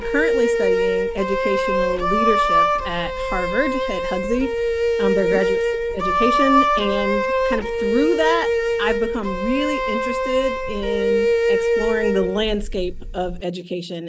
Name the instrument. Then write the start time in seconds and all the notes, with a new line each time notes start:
viola
0.00 A#4
1.17 C5
1.99 D5
2.79 C5
4.39 A#4
5.99 D5
6.79 C5
7.61 A#4
9.23 C5
10.82 A#4